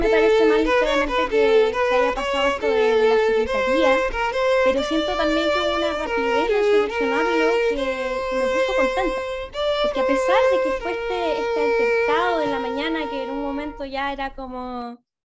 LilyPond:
\new Staff \with { instrumentName = "violin" } { \time 4/4 \tempo 4 = 139 a'4. b'8 cis''8 b'8 a'4 | b'4 cis''4 a'2 | c''4. ais'8 c''4 d''4~ | d''2 ais'4 gis'4 |
ais'2 c''2~ | c''2 d''4 c''4~ | c''4 ais'2.~ | ais'1 | }